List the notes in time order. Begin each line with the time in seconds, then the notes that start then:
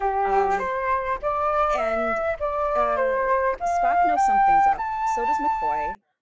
0.00 G4
0.58 C5
1.22 D5
1.77 E5
2.39 D5
2.96 C5
3.60 F5
4.15 G5
4.77 A5